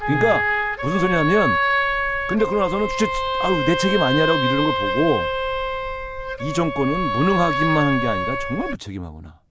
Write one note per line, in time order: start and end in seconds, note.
0.00 0.77 G#4
0.77 2.37 C#5
2.37 6.37 C5
6.38 8.75 C#5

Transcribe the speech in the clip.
그러니까 무슨 소리냐면 근데 그러고 나서는 주체 아유 내 책임 아니야라고 미루는 걸 보고 이 정권은 무능하기만 한 게 아니라 정말 무책임하구나.